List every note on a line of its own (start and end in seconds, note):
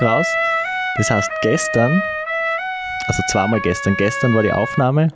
0.00 0.64 E5
0.64 0.96 F#5
0.96 1.29 E5
1.30 2.26 D#5
2.26 2.58 E5
2.58 3.53 F#5
3.53 4.82 C#5